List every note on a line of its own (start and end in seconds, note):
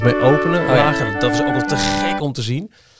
0.00 0.56 D4
0.00 0.56 F#4
0.00 1.66 A4
0.00 0.55 D5
0.55 1.12 C#4
0.55 1.12 E4
0.55 1.10 E5
1.12 1.66 D4
1.12 2.20 D4
1.12 1.67 F#5
1.66 2.20 G3
1.66 2.20 B4
1.66 2.20 G5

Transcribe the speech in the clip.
mee openen, Oh ja. lagen. Dat was ook wel te gek om te zien.